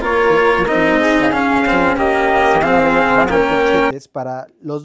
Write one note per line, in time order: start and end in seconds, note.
0.00 0.66 A#3
0.00 0.65 F4
0.00 0.99 A#4
0.00 0.66 C#5
0.66 1.31 C4
0.66 1.32 D#4
0.66 1.32 D#5
0.99 1.97 G#4
1.31 2.61 C#4
1.31 1.65 C#4
1.31 1.97 F5
1.65 1.96 C4
1.96 2.61 A#3
1.96 2.61 G4
1.96 2.62 D#5
2.61 3.27 C4
2.61 3.28 C4
2.61 3.27 G#4
2.61 3.27 F5
3.28 3.91 A#3
3.28 3.91 C#4
3.28 3.91 A#4
3.28 3.91 G5